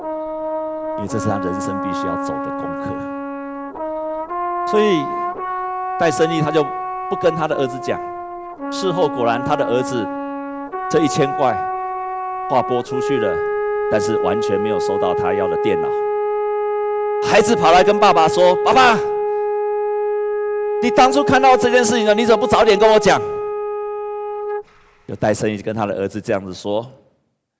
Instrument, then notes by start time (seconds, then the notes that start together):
trombone
0.00 D#4
1.07 C#4
3.76 D#4
4.28 F4
5.37 F#4
7.50 F4
8.57 C#4
10.71 F#4
12.86 G#4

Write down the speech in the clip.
因为这是他人生必须要走的功课，所以戴生意他就不跟他的儿子讲。事后果然，他的儿子这一千块划拨出去了，但是完全没有收到他要的电脑。孩子跑来跟爸爸说：“爸爸，你当初看到这件事情了，你怎么不早点跟我讲？”就戴胜益跟他的儿子这样子说。